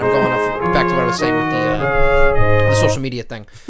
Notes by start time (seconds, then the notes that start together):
0.00 G#3 D#4 G#4 C5
0.60 F3 F4 C#5
1.18 D#3 F#4 A#4 D#5
1.51 C5
1.78 C#3 G#4 C#5 F5
2.34 G#2 C5 D#5
2.67 D#4